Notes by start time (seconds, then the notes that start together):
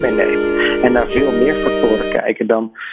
0.00 G#3 D4 F4 A#4
1.08 G3 D#4 A#4 D#5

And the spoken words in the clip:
meenemen. En naar veel meer factoren kijken dan